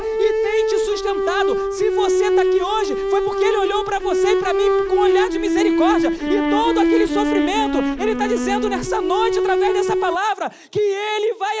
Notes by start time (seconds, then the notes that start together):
0.00 A4
0.89 G4
1.77 F#4
2.66 G4
3.99 F#4
4.43 G4
4.86 F#4
5.28 E4
6.20 D4
6.63 E4
7.07 D4
7.52 C#4
7.97 B3
8.83 F#4